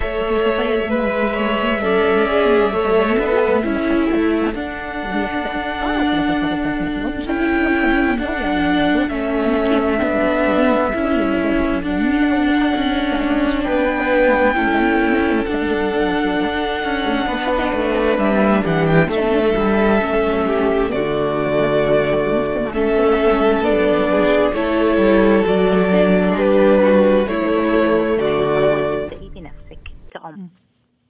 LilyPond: <<
  \new Staff \with { instrumentName = "violin" } { \time 4/4 \tempo 4 = 66 e''1~ | e''4 fis''2. | g''4 fis''4 e''2~ | e''4 fis''2 g''4~ |
g''4 fis''2. | e''8 fis''16 g''16 e''2 d''4~ | d''4 e''4 d''4 cis''4 | d''4 b'4 cis''4 d''4 | }
  \new Staff \with { instrumentName = "violin" } { \time 4/4 cis''4 b'8 cis''8 d''4 cis''8 b'8 | a'1~ | a'1~ | a'2. b'4 |
a'2. b'4~ | b'8 g'8 a'4. g'8 fis'4~ | fis'4 a'4. gis'8 a'4~ | a'4 g'8 fis'8 e'4 fis'4 | }
  \new Staff \with { instrumentName = "viola" } { \time 4/4 a'4 b'4 a'8 gis'8 a'4 | e'4 d'2. | e'4 d'4 cis'4 d'4 | e'4 d'2. |
e'4 d'2.~ | d'2 cis'4 a4~ | a4 cis'4 d'4 e'4 | fis'8 d'4. a2 | }
  \new Staff \with { instrumentName = "cello" } { \time 4/4 a4 gis4 cis'4 a8 b8 | cis'8 a8 d'2. | cis'4 d'4 a4 b4 | cis'4 d'4 cis'4 b4 |
cis'4 d'4. cis'8 b8 a8 | g8 e8 a8 g8 a4 d4~ | d4 a4 b4 a8 g8 | fis4 g4 a4 d4 | }
>>